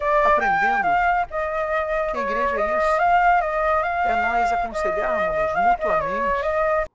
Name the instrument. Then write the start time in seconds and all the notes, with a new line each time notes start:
flute
0.00 D5
0.40 G5
0.82 F5
1.30 D#5
2.14 C#5
2.57 D#5
2.98 F5
3.41 D#5
3.82 F5
4.71 D#5
5.54 F5
5.79 D#5
6.00 C#5
6.42 D#5